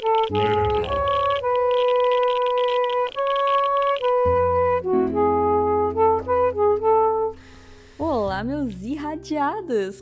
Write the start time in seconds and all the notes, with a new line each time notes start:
0.00 A4
0.28 G#4
0.85 C#5
1.40 B4
3.14 C#5
3.99 B4
4.81 F#4
5.10 G#4
5.93 A4
6.26 B4
6.52 G#4
6.78 A4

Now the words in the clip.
Red. Olá, meus irradiados!